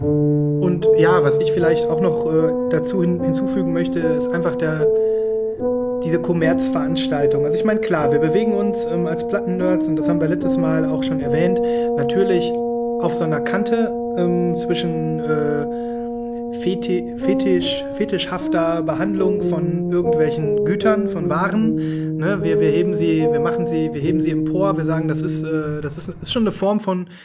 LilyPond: \new Staff \with { instrumentName = "tuba" } { \time 4/4 \tempo 4 = 75 d4 a4 ais4 b4 | c'4 b4 a4 b4 | c'4 a4 ais2 | dis'8 d'8 c'4 ais2~ |
ais1~ | ais4. c'8 cis'4 dis'4 | gis16 f8. ais8 gis8 g8 f8 dis4 | gis4 ais4 dis2 | }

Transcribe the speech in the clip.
Und ja, was ich vielleicht auch noch äh, dazu hin, hinzufügen möchte, ist einfach der diese Kommerzveranstaltung. Also ich meine, klar, wir bewegen uns ähm, als Plattennerds, und das haben wir letztes Mal auch schon erwähnt, natürlich auf so einer Kante ähm, zwischen äh, Feti fetisch, fetischhafter Behandlung von irgendwelchen Gütern, von Waren. Ne, wir, wir heben sie, wir machen sie, wir heben sie empor, wir sagen, das ist, äh, das ist, ist schon eine Form von